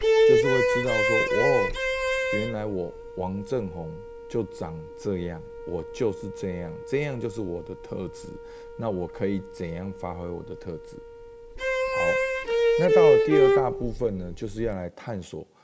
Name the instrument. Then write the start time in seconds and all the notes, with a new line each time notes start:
violin
0.01 A4
0.43 B4
0.86 C5
1.27 B4
1.74 C5
2.56 A#4
11.59 C5
12.45 A#4
12.86 A4
13.29 G4